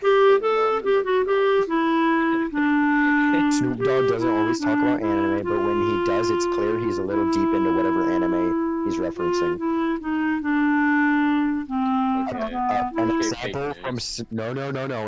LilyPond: \new Staff \with { instrumentName = "clarinet" } { \time 4/4 \tempo 4 = 144 g'4 a'4 g'8 fis'8 g'4 | e'2 d'2~ | d'4 g'4 e'4 d'4 | e'4 f'2.~ |
f'4 e'2.~ | e'2 f'4 e'4 | dis'4 d'2. | c'4. b16 a16 b4 e'4 | }